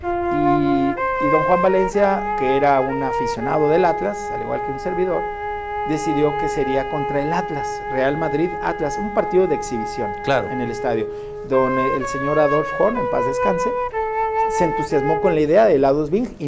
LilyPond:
\new Staff \with { instrumentName = "flute" } { \time 4/4 \tempo 4 = 125 f'2 c''4. ais'8 | gis'2 ais'4 gis'4~ | gis'1~ | gis'1~ |
gis'1~ | gis'1 | c''4 cis''2 b'4~ | b'4 a'2 gis'4 | }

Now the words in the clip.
y, y don Juan Valencia, que era un aficionado del Atlas, al igual que un servidor, decidió que sería contra el Atlas, Real Madrid Atlas, un partido de exhibición Claro. en el estadio. Don eh, el señor Adolf Horn, en paz descanse, se entusiasmó con la idea de Helados Bing y